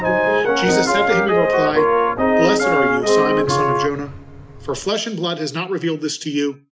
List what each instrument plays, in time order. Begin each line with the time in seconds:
0.00 tuba F#3, trombone D#4, horn C5, trumpet G#5
0.25 tuba G#3
0.44 tuba A#3, trombone C#4, horn A#4, trumpet F#5
0.67 tuba C4, trombone D#4
0.86 tuba C#4, trombone F4, horn G#4, trumpet F5
1.07 trombone G4, horn A#4
1.27 tuba G#3, trombone G#4, horn C5, trumpet D#5
1.52 trombone F#4
1.73 tuba A#3, trombone F4, horn A#4, trumpet C#5
2.17 tuba C4, trombone D#4, horn G#4, trumpet D#5
2.58 tuba C#4, trombone C#4, trumpet F5
3.00 tuba G#3, trombone C4, trumpet D#5
3.47 tuba C#3, trombone F4, trumpet C#5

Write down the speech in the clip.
Jesus said to him in reply, Blessed are you, Simon, son of Jonah, for flesh and blood has not revealed this to you,